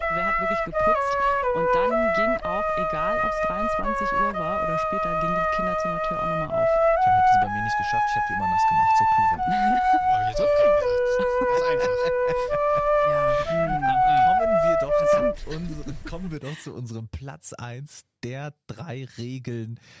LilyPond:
\new Staff \with { instrumentName = "flute" } { \time 4/4 \tempo 4 = 125 e''4. dis''8 cis''4 b'4 | e''4 dis''2. | cis''4 dis''2.~ | dis''4. e''4 fis''4 gis''8~ |
gis''4. a''2 fis''8~ | fis''4. d''4 b'4.~ | b'2 d''2 | e''8 fis''16 g''16 fis''4 e''4 d''4 | }